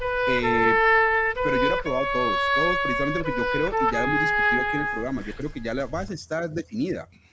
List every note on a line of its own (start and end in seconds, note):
0.00 0.42 B4
0.42 1.35 A4
1.35 1.82 B4
1.84 3.24 C#5
3.24 3.70 B4
3.71 3.92 A4
3.92 5.08 G#4